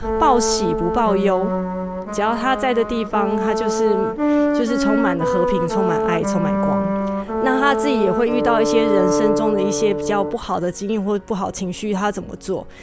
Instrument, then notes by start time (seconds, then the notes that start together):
bassoon
0.01 A3
1.04 F#3
2.05 G#3
3.11 A3
4.16 D4
4.65 C#4
5.18 B3
5.68 A3
6.21 G3
7.27 A3
8.25 D3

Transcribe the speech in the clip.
报喜不报忧，只要他在的地方，他就是就是充满了和平，充满爱，充满光。那他自己也会遇到一些人生中的一些比较不好的经验或不好情绪，他怎么做？